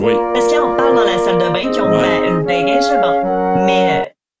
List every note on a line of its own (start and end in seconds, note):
0.00 1.61 A#3
0.00 1.62 F4
0.00 1.62 A#4
0.00 1.61 D5
1.61 2.42 C4
1.61 2.43 D#4
1.61 3.25 G#4
1.61 2.42 D#5
2.43 4.04 C#4
2.43 3.22 C#4
2.43 3.23 F5
3.22 4.03 F#3
3.22 4.04 A#4
3.22 4.04 F#5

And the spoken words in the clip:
Oui. Parce qu'on parle dans la salle de bain, qui ont Ouais. ba- le bagage, là, bon. Mais,